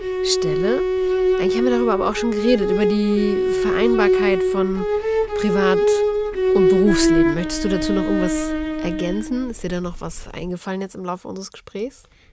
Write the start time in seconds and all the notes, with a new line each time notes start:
0.00 F#4
2.12 G#4
3.16 F#4
4.75 G#4
5.01 A4
5.27 G#4
6.34 F#4
6.86 E4
7.36 D#4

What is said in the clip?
stelle. Eigentlich haben wir darüber aber auch schon geredet, über die Vereinbarkeit von Privat- und Berufsleben. Möchtest du dazu noch irgendwas ergänzen? Ist dir da noch was eingefallen jetzt im Laufe unseres Gesprächs?